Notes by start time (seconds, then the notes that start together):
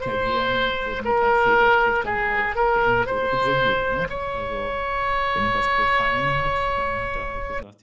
0.00 C5
1.04 A#4
2.04 G#4
2.55 A#4
3.06 C5
4.09 C#5